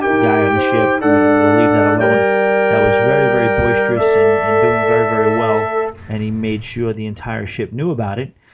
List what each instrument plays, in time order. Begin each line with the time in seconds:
0.00 tuba D#4, trombone G4, horn A#4, trumpet G5
0.55 horn C5
1.01 tuba D4, trombone A4, horn D5, trumpet F#5
1.98 tuba G3, trombone A#4, trumpet G5
3.95 tuba A3, trombone A4, trumpet E5